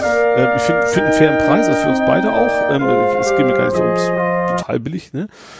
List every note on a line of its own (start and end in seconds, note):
0.00 0.96 A#3
0.00 1.87 A#4
0.00 0.92 D5
0.00 0.94 F5
0.94 1.41 D#4
0.94 2.32 D#5
0.94 2.78 G5
1.41 1.86 D4
1.86 2.32 C4
1.86 2.80 D#4
2.33 2.80 A#3
2.33 2.79 D5
2.78 3.25 G#3
2.78 3.25 F4
2.78 4.63 C5
2.78 3.71 F5
3.25 3.71 G3
3.25 3.71 G4
3.72 4.63 F3
3.72 4.16 G#4
3.72 4.63 D#5
4.16 4.62 F4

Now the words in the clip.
Ähm, ich finde find einen fairen Preis, also für uns beide auch. Ähm, es geht mir gar nicht so ums total billig, ne?